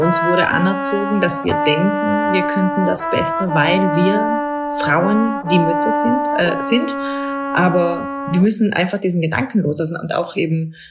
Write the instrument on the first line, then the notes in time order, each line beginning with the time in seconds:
trombone
0.01 E4
0.48 C#4
1.49 D4
2.99 E4
3.47 D4
4.97 C#4
5.45 D4
6.46 C#4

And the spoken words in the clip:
Uns wurde anerzogen, dass wir denken, wir könnten das besser, weil wir Frauen, die Mütter sind, äh, sind. Aber wir müssen einfach diesen Gedanken loslassen und auch eben